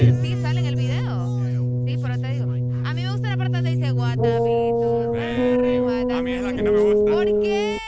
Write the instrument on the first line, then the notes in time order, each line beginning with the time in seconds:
tuba
0.00 B2
4.17 A#3
5.36 B3
6.57 G#3